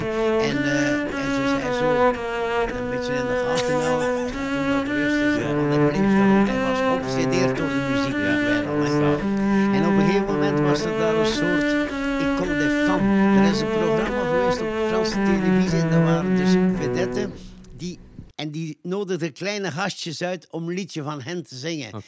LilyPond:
\new Staff \with { instrumentName = "cello" } { \time 4/4 \tempo 4 = 111 a4 d'4 cis'4 b4 | ais4 b2. | cis'4 d'4 d4 g4 | c'4 c4 cis'4 d'4 |
d4 g2 d4 | a4 d'4 cis'4 d'4 | g4 a4 b4 a4 | g8 fis8 e4 fis4 b,4 | }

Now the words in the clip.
Ja. En, eh, en ze zei zo... Gooi dat een beetje in de gaten nou. Ik zei, doe maar gerust. Ja. Want hij bleef daarom. Hij was geobsedeerd door de muziek, Ja, Miguel al. Hè. zalig. En op een gegeven moment was er daar een soort École des Fans. Er is een programma geweest op Franse televisie en daar waren dus vedetten die... En die nodigden kleine gastjes uit om een liedje van hen te zingen.